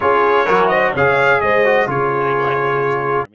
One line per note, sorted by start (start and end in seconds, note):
0.00 0.48 C#4
0.00 0.47 F4
0.00 0.45 G#4
0.00 0.68 C#5
0.45 0.94 F#3
0.45 0.96 F#4
0.45 0.68 A#4
0.68 0.92 C5
0.68 0.91 D#5
0.93 1.41 C#3
0.93 1.64 G#4
0.93 1.40 C#5
0.93 1.41 F5
1.41 1.87 G#3
1.41 1.87 C5
1.41 1.87 D#5
1.64 1.86 F#4
1.86 3.25 C#3
1.86 3.25 F4
1.86 3.25 G#4
1.86 3.25 C#5